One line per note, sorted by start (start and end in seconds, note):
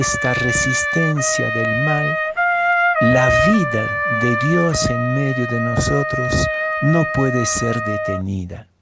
0.00 1.16 D5
1.16 2.34 D#5
2.36 2.95 F5
2.95 3.53 D#5
3.53 4.71 D5
4.71 8.21 D#5